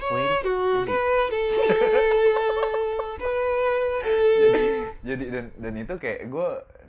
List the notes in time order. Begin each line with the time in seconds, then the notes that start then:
0.00 C#5
0.44 F#4
0.87 B4
1.30 A4
3.19 B4
4.03 A4